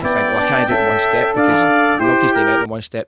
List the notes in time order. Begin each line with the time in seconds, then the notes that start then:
0.00 B3 E4 D5 G5
0.37 D4
0.68 C#4 A4 E5
1.34 D4 D5 F5
1.97 E4 G4 C5 G5
2.34 A#4